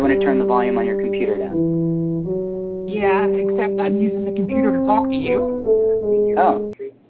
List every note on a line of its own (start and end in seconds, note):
0.02 1.50 G3
1.50 2.24 E3
2.24 2.99 F#3
2.99 4.48 G3
4.48 5.23 C4
5.25 5.63 B3
5.64 6.01 A3
6.01 6.73 G#3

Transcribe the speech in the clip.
want to turn the volume on your computer down. Yeah, except I'm using the computer to talk to you. Oh,